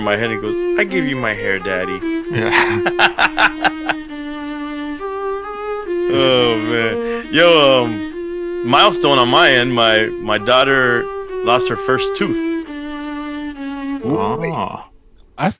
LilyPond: \new Staff \with { instrumentName = "viola" } { \time 4/4 \tempo 4 = 133 gis'8 g'8 f'4 c'8 c''8 ais'8 gis'8 | g'8 e'8 f'2 dis'4~ | dis'4 d'2 g'4 | gis'4 f'4 dis'4 ais4 |
dis'2 f'2~ | f'2. g'4~ | g'4 fis'4 g'4 e'4 | d'2 cis'4 a4 | }